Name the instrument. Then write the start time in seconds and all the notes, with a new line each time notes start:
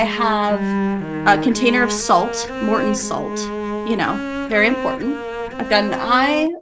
cello
0.00 G#3
0.50 G3
1.00 D#3
1.52 G#3
2.00 A#3
2.48 C4
3.01 G#3
4.02 C#4
4.50 C4
5.01 A#3
5.51 C4